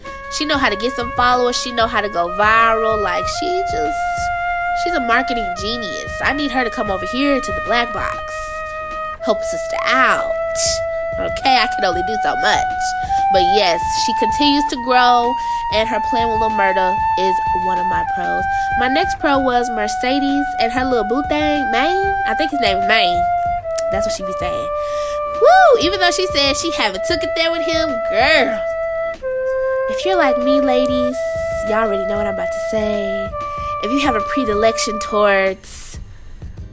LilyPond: \new Staff \with { instrumentName = "flute" } { \time 4/4 \tempo 4 = 54 cis''2 dis''4 f''4~ | f''4 dis''2.~ | dis''16 e''2 fis''4. g''16~ | g''16 a''4 ais''4 a''4.~ a''16~ |
a''16 g''4 fis''2 g''8.~ | g''16 f''4 e''8 d''2~ d''16~ | d''16 e''2 c''8. d''4 | e''2 d''2 | }